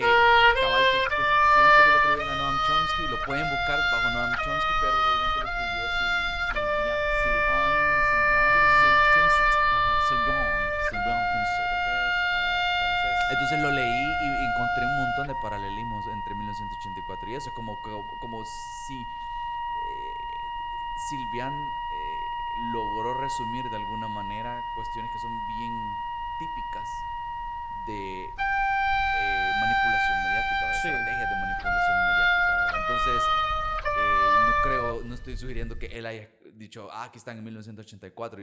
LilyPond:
\new Staff \with { instrumentName = "oboe" } { \time 4/4 \tempo 4 = 55 ais'8 c''8 d''4 dis''4 f''4 | dis''4 f''4 d''2~ | d''2 f''2~ | f''2 ais''2~ |
ais''1~ | ais''1~ | ais''2 g''2~ | g''4 f''4 dis''4 d''4 | }